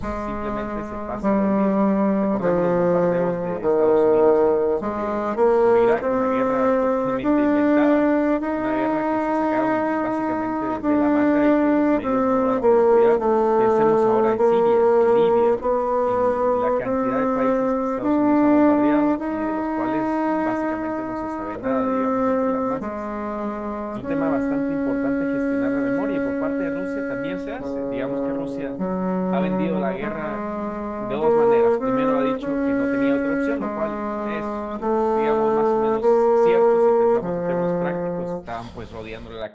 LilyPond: \new Staff \with { instrumentName = "bassoon" } { \time 4/4 \tempo 4 = 50 gis4 g4 f4 dis4 | gis8 ais8 c'4 d'4 dis'4~ | dis'4 d'4 c'8 ais8 a4 | ais4 b4 c'4 d'4 |
dis'2 c'4 gis4 | cis'2. cis4 | fis4 gis4 ais8 c'8 cis'4 | gis4 a4 ais4 f4 | }